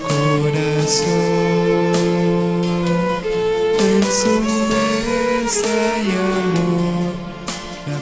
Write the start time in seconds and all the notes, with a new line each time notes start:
0.00 C#5
0.41 A4
2.82 B4
3.23 A4
4.01 B4
4.43 C#5
5.05 B4
5.42 A#4
5.53 G#4
5.63 A#4
6.05 F#4